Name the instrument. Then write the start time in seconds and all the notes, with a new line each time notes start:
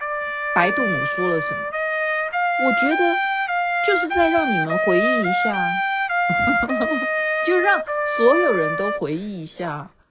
trumpet
0.00 D5
1.72 D#5
2.32 F5
2.90 G5
3.48 F5
4.09 G5
4.68 D#5
5.23 F5
5.53 G5
6.09 F5
6.68 D#5
7.87 D5